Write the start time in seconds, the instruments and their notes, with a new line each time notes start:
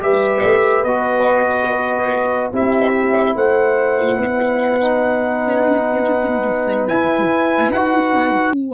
0.00 tuba G3, trombone G4, horn B4, trumpet E5
0.43 tuba A3
0.84 tuba B3, trombone F#4, trumpet D#5
2.52 tuba C4, trombone E4, horn G4, trumpet E5
3.35 tuba A3, horn C5, trumpet F#5
4.17 tuba B3, horn B4
4.80 trombone D#4
6.87 tuba E4, trombone E4, trumpet G#5
7.72 tuba D#4, trombone F#4, trumpet F#5